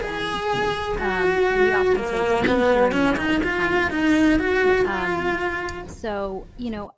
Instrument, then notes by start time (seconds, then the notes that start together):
cello
0.00 G#4
0.98 F#4
1.96 A#3
2.47 B3
2.92 C#4
3.16 D#4
3.43 F4
3.90 D#4
4.39 F#4
4.85 F4